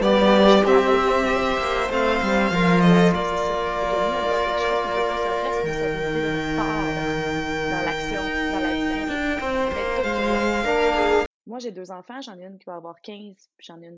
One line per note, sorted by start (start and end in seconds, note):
0.00 0.62 G3
0.00 0.63 B3
0.00 1.26 G4
0.00 0.64 D5
0.63 1.57 C4
0.63 1.25 C4
0.63 1.91 E5
1.25 1.88 G4
1.25 2.53 C5
1.58 1.89 A#3
1.89 2.21 A3
1.89 2.53 C4
1.89 2.80 F5
2.21 2.50 G3
2.50 3.13 F3
2.50 5.66 F4
2.50 2.84 A#4
2.80 3.14 A4
2.80 3.11 D#5
3.14 5.63 A#3
3.14 9.39 A#4
3.14 5.64 D5
5.63 8.13 D#3
5.63 10.63 D#4
5.63 10.02 G5
8.14 9.07 D#4
9.07 9.39 D4
9.40 9.71 C4
9.40 10.63 C5
9.72 10.02 A#3
10.02 10.64 G#3
10.02 11.26 F5
10.63 11.26 A#3
10.63 11.26 D4
10.63 10.94 A#4
10.94 11.25 G#4